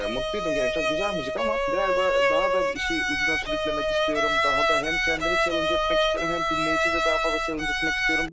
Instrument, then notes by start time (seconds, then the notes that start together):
violin
0.00 D#5
1.37 C#5
2.75 F#5
3.45 D#5
4.15 E5
4.83 F#5
5.20 E5
5.49 D#5
6.17 E5
7.58 F#5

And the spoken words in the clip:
Yani mutluydum gene çok güzel müzik ama galiba daha da işi ucuna sürüklemek istiyorum. Daha da hem kendimi challenge etmek istiyorum hem dinleyiciyi de daha fazla challenge etmek istiyorum.